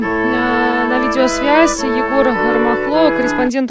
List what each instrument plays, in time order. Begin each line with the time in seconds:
0.00 bassoon A2, clarinet E4, oboe A4, flute C#5
0.59 bassoon A3
0.88 flute D5
1.14 bassoon G#3, oboe B4, flute E5
1.46 flute D5
1.76 bassoon A3, oboe A4, flute C#5
2.32 bassoon D3, clarinet F#4, flute B4
2.91 bassoon E3, clarinet E4, oboe G#4
3.19 clarinet D4